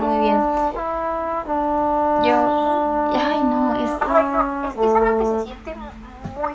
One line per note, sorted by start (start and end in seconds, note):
0.00 0.73 D4
0.75 1.45 E4
1.45 4.01 D4
4.05 4.74 C#4
4.74 5.47 A3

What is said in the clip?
muy bien. Yo, ay, no, es... Ay, no, es que es algo que se siente mu- muy